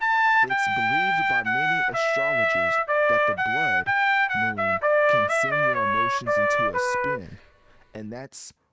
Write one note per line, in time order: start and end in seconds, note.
0.00 0.48 A5
0.49 1.44 G5
1.44 1.92 F#5
1.93 2.87 E5
2.87 3.35 D5
3.37 3.85 F#5
3.86 4.29 G5
4.29 4.53 F#5
4.57 4.81 E5
4.81 5.28 D5
5.28 5.51 E5
5.51 5.74 D5
5.74 6.22 C#5
6.26 6.73 D5
6.73 7.21 B4